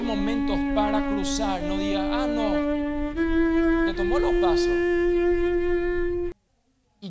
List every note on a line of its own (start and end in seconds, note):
0.00 1.58 C#4
1.58 3.15 D4
3.15 3.94 E4
3.95 6.32 F4